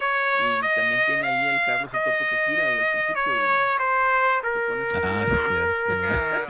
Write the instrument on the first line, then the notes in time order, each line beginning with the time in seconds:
trumpet
0.00 C#5
0.61 D#5
1.23 F5
1.93 D#5
3.15 C#5
3.78 C5
4.43 A#4